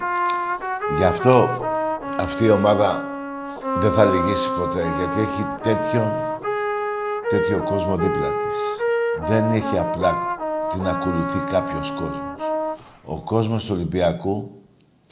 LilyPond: \new Staff \with { instrumentName = "trombone" } { \time 4/4 \tempo 4 = 150 f'4. fis'8 gis'4 fis'4 | dis'4 cis'2.~ | cis'4 c'2. | cis'2 dis'2 |
gis'2 ais'4 dis'4 | gis'2 ais'4 dis'4 | cis'8 dis'8 f'4 dis'4 cis'4~ | cis'2. dis'4 | }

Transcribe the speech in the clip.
Γι' αυτό αυτή η ομάδα δεν θα λυγίσει ποτέ, γιατί έχει τέτοιον, τέτοιο κόσμο δίπλα της δεν έχει απλά την ακολουθεί κάποιος κόσμος. Ο κόσμος του Ολυμπιακού